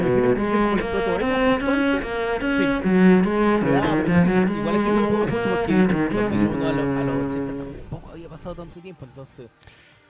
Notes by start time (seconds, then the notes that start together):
0.00 B2
0.36 G#3
0.80 A#3
1.20 C4
1.60 C#4
2.01 A#3
2.40 C#4
2.84 F#3
3.24 G#3
3.62 C#3
3.86 D#3
4.07 F3
4.27 F#3
4.46 G#3
5.28 A#3
5.69 F#3
5.92 D#3
6.10 G#3
6.31 G#2
6.50 C#3